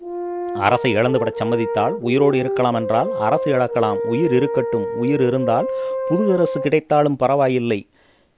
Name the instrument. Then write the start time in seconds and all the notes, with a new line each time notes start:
horn
0.00 F4
0.66 A#4
1.03 A4
1.33 A#4
2.01 G4
2.71 C5
3.67 A#4
5.36 C5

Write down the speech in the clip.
அரசை இழந்துவிடச் சம்மதித்தால் உயிரோடு இருக்கலாம் என்றால் அரசு இழக்கலாம். உயிர் இருக்கட்டும். உயிர் இருந்தால் புது அரசு கிடைத்தாலும் பரவாயில்லை.